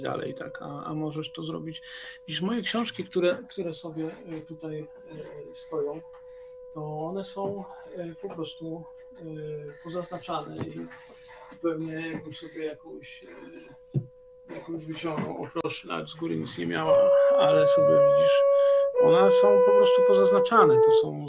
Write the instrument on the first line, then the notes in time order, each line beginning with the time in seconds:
horn
0.00 B4
16.85 C#5
18.94 B4
20.54 A4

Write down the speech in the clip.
dalej, tak, a, a możesz to zrobić. Widzisz, moje książki, które, które sobie e, tutaj e, stoją, to one są e, po prostu pozaznaczane i pewnie jakbym sobie jakąś jakąś wyciągnął, o proszę, nawet z góry nic nie miała, ale sobie widzisz, one są po prostu pozaznaczane, to są